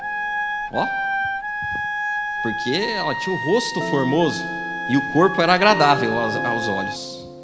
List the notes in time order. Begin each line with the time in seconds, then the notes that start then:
0.00 G#5
0.72 G5
1.41 G#5
2.78 A#5
4.18 G#5
5.57 A#5
5.91 G#5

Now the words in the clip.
Ó, porque ela tinha o rosto formoso e o corpo era agradável aos, aos olhos.